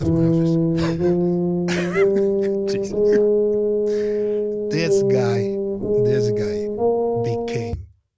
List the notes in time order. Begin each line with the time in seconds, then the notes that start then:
0.01 E3
0.98 F3
1.93 G3
2.91 G#3
4.83 G3
5.83 G#3
6.77 A#3